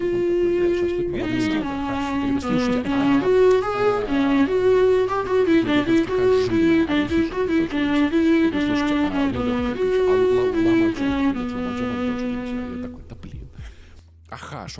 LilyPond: \new Staff \with { instrumentName = "viola" } { \time 4/4 \tempo 4 = 148 f'2. dis'4 | cis'2 b4 cis'4 | fis'4 gis'4 cis'4 fis'4~ | fis'8 g'8 fis'8 e'8 d'8 e'8 fis'4 |
e'4 d'8 e'8 fis'8 e'8 d'4 | e'4 d'4. cis'8 b4 | fis'2 e'4 cis'4 | b1 | }